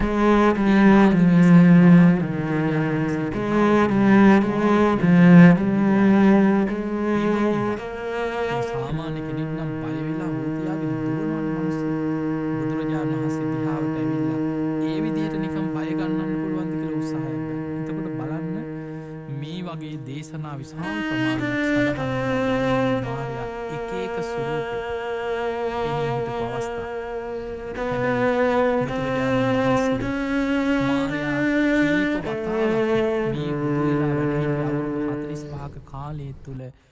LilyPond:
\new Staff \with { instrumentName = "cello" } { \time 4/4 \tempo 4 = 54 gis8 g8 f4 dis4 gis8 g8 | gis8 f8 g4 gis4 ais4 | dis1~ | dis1~ |
dis2~ dis8. dis'8 d'8 c'16~ | c'8. ais2.~ ais16~ | ais4 b4 c'4 cis'4 | d'4 a4 d2 | }